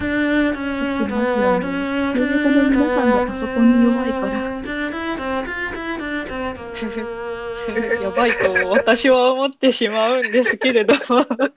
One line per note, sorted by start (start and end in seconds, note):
0.00 0.54 D4
0.54 1.09 C#4
1.09 1.61 B3
1.61 2.16 C#4
2.18 2.72 D4
2.73 3.27 B3
3.27 4.63 C4
4.65 4.91 D4
4.91 5.18 E4
5.18 5.45 C4
5.46 5.73 F4
5.75 5.99 E4
5.99 6.27 D4
6.29 6.55 C4
6.55 9.14 A#3